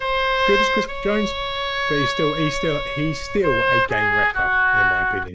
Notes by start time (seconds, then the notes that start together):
0.00 C5
0.87 C#5
3.42 C5
3.89 G#4
4.33 F#4